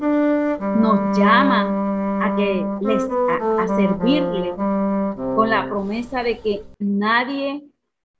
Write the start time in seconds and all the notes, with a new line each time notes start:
0.00 D4
0.59 G3
2.83 C4
3.08 B3
3.39 A3
3.66 G3
3.99 F3
4.56 G3
5.15 C3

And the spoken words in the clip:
nos llama a que les a, servirle con la promesa de que nadie